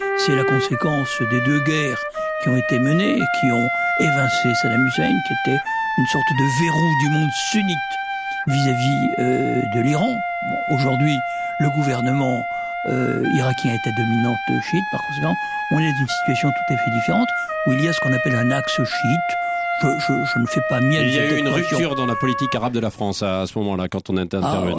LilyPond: \new Staff \with { instrumentName = "trumpet" } { \time 4/4 \tempo 4 = 85 g'4 d''2 dis''4~ | dis''8 f''2~ f''8 g''4 | a''4 ais''4 g''2 | f''1~ |
f''2~ f''8. g''4~ g''16~ | g''8. gis''2 f''4~ f''16~ | f''8. dis''2 f''4~ f''16~ | f''4 dis''2 cis''4 | }